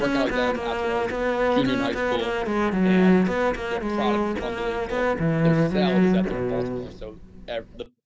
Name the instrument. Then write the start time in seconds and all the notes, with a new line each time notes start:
cello
0.00 C#4
0.29 B3
0.55 A#3
1.10 B3
1.65 C#4
1.93 B3
2.20 A#3
2.46 G#3
2.72 F#3
3.27 B3
3.55 A#3
3.81 G#3
4.39 A#3
4.90 B3
5.19 E3
5.70 F#3
6.30 B2